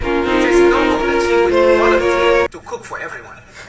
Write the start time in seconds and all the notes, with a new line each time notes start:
0.01 A#3 C#4 F4 A#4
0.24 C4 D#4
0.49 C#4 F4
0.73 C4 D#4
0.98 C#4 F4 A#4
1.24 A#3
1.49 A3 C5
1.98 A#3 A#4 C#5